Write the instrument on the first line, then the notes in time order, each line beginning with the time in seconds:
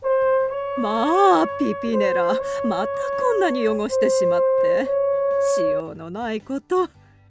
horn
0.02 C5
0.49 C#5
1.92 C5
2.38 C#5
3.89 C5
4.84 C#5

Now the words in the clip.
まあピピネラまたこんなに汚してしまって。しようのないこと。